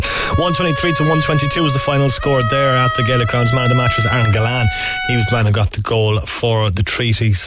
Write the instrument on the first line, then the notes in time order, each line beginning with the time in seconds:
oboe
0.01 C#5
2.19 D#5
3.25 E5
4.34 F#5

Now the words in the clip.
123 to 122 was the final score there at the Gaelic Grounds. Man of the match was Aaron Gillane. He was the man who got the goal for the treaties.